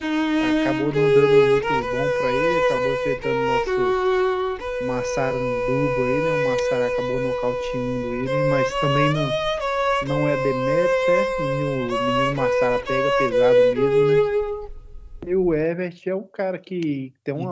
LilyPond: \new Staff \with { instrumentName = "violin" } { \time 4/4 \tempo 4 = 131 dis'2 gis'4. ais'8 | b'2. ais'4 | fis'2 b'2~ | b'1~ |
b'2 c''4 cis''4 | dis''4 cis''4 c''2~ | c''2 cis''4 b'4 | cis''4 b'4 gis'2 | }